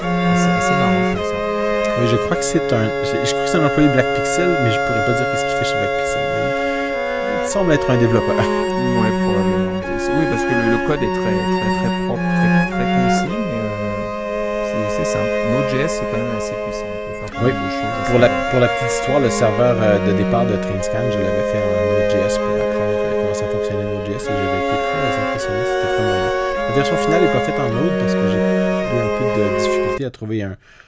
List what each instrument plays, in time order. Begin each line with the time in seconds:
0.00 cello F3, viola G#4, violin C#5 F5
0.60 cello F#3
1.15 cello G#3, violin C5 D#5
2.31 cello C#3, violin C#5 F5
6.36 cello C#4
6.93 cello B3
7.50 cello A#3, viola F#4, violin A#5
8.12 cello G#3
8.66 cello F#3
9.81 cello C#4, viola F4, violin G#5
10.96 cello F#3, viola F#4, violin A#5
12.13 cello F3, viola G#4, violin G#5
12.66 cello F#3, violin F5
13.26 cello G#3, violin C5 D#5
17.31 cello C#4, violin C#5 F5
17.90 cello C4
18.46 cello A#3, viola A#4
19.06 cello G#3
19.63 cello F#3, violin D#5
20.77 cello G#3, viola G#4, violin C5
24.23 cello C#4, violin C#5 F5
24.81 cello C4
25.38 cello A#3, viola F#4, violin F#5
26.55 cello G#3, viola G#4, violin F5
27.70 cello F#3, viola A#4, violin D#5
28.84 cello G#3, viola G#4, violin C5
29.43 viola F#4